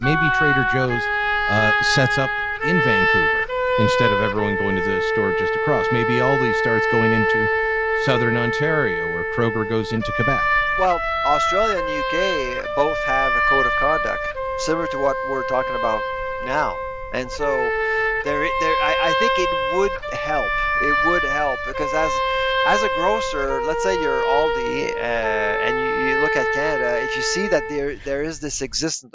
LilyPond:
\new Staff \with { instrumentName = "oboe" } { \time 4/4 \tempo 4 = 69 fis'4 gis'2 a'4 | b'4 a'2.~ | a'2.~ a'8 d''8~ | d''8 e''4 c''4 d''4.~ |
d''8 c''2.~ c''8 | a'4 c''2 d''4~ | d''4 c''2 ais'4~ | ais'4 a'2. | }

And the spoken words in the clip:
maybe Trader Joe's uh, sets up in Vancouver instead of everyone going to the store just across. Maybe Aldi starts going into southern Ontario or Kroger goes into Quebec. Well, Australia and the UK both have a code of conduct similar to what we're talking about now. And so there, there, I, I think it would help. It would help because as, as a grocer, let's say you're Aldi, uh, and you, you look at Canada, if you see that there, there is this existence